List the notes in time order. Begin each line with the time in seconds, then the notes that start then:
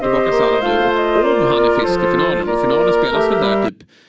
0.00 C4 G4 C5 D#5
0.30 A#3
0.61 A3 F4 F5
0.95 D#5
1.22 A#3 D5
1.55 A#4
1.82 F3 A4 C5
2.45 A#3 A#4 D5
3.10 A3 G4 E5
3.39 G3